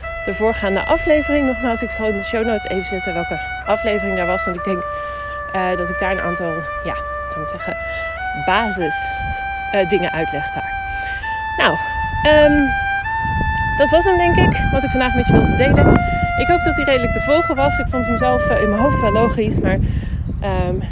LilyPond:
\new Staff \with { instrumentName = "trumpet" } { \time 4/4 \tempo 4 = 99 e''1 | fis''2 e''4. d''8~ | d''1~ | d''8 e''4 fis''4 g''4.~ |
g''2~ g''8 a''4.~ | a''8 g''4 a''2~ a''8 | g''2 f''2 | e''4 f''8 e''8 d''4 c''4 | }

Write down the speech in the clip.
de voorgaande aflevering. Nogmaals, ik zal in de show notes even zetten welke aflevering daar was. Want ik denk uh, dat ik daar een aantal, ja, zou ik zeggen, basis dingen uitleg daar. Nou, um, dat was hem denk ik, wat ik vandaag met je wilde delen. Ik hoop dat hij redelijk te volgen was. Ik vond hem zelf eh, in mijn hoofd wel logisch, maar um,